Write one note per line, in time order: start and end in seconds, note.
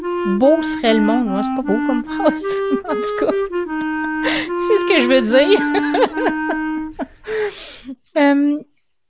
0.00 0.40 F4
0.40 0.80 D#4
0.83 1.22 D4
1.22 1.62 C4
1.62 2.03 D4
2.03 2.41 D#4
2.41 2.81 G4
2.86 3.27 G#4
3.28 3.48 G4
3.49 3.65 F4
3.65 4.45 D#4
4.45 5.26 F4
5.27 6.08 D4
6.09 6.90 D#4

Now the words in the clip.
beau serait le monde? Moi, c'est pas beau comme phrase, en tout cas. C'est ce que je veux dire. Euh,